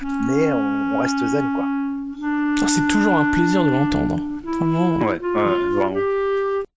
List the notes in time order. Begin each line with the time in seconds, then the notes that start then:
0.00 C#4
2.19 D4
4.42 E4
5.20 F4
5.91 G4